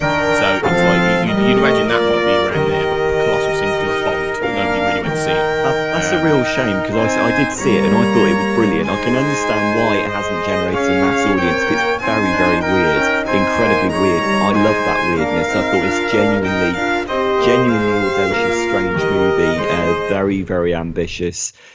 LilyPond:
<<
  \new Staff \with { instrumentName = "violin" } { \time 4/4 \tempo 4 = 95 g''4 f''4 dis''4 d''4 | dis''2. f''4 | g''2. gis''4 | ais''2 gis''2 |
dis''4 f''4 g''4 gis''4 | g''4 gis''4 ais''4 gis''4 | f''2 g''8 f''8 dis''4 | f''2 dis''2 | }
  \new Staff \with { instrumentName = "trumpet" } { \time 4/4 ais'4 a'4 ais'2~ | ais'1~ | ais'2. c''4 | cis''2 c''2~ |
c''4 cis''2 c''4 | ais'4 c''4 cis''4 c''4 | ais'2. c''4~ | c''4 ais'2 c''4 | }
  \new Staff \with { instrumentName = "horn" } { \time 4/4 d'4 c'4 g'4 f'4 | g'2. d'4 | dis'1 | ais2 dis'2 |
gis'2 ais'4 dis'4~ | dis'1 | d'8 dis'8 f'8 d'8 dis'8 f'8 g'4 | gis'8 g'8 f'4 g'4 gis'4 | }
  \new Staff \with { instrumentName = "double bass" } { \time 4/4 dis4 f4 g8 a8 ais4 | dis2 dis'4 ais4 | dis2 dis'4 c'4 | g2 gis2~ |
gis4 cis'4 c'8 ais8 c'8 d'8 | dis'8 cis'8 c'8 ais8 gis8 g8 gis4 | ais8 c'8 d'8 ais8 dis'8 d'8 c'8 ais8 | gis4 ais4 dis4 gis4 | }
>>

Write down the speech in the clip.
So it's like you'd, you'd imagine that might be around there, but Colossal seems to have bombed. Nobody really went to see it. That, that's a Um, real shame because I, I did see it and I thought it was brilliant. I can understand why it hasn't generated a mass audience because it's very, very weird, incredibly weird. But I love that weirdness. I thought it's genuinely, genuinely audacious, strange movie. Uh, very, very ambitious.